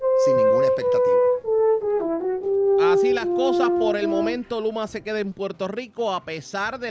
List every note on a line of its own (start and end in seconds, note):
0.00 0.80 C5
0.80 1.40 B4
1.44 1.81 A4
1.81 2.00 G#4
2.00 2.20 E4
2.20 2.40 F#4
2.41 3.19 G4
3.19 3.99 F4
3.99 4.39 E4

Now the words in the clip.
sin ninguna expectativa. Así las cosas, por el momento Luma se queda en Puerto Rico a pesar de